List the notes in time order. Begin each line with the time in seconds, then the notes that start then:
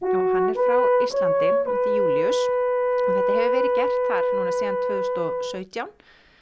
0.01 F#4
0.55 B4
1.10 C#5
1.65 B4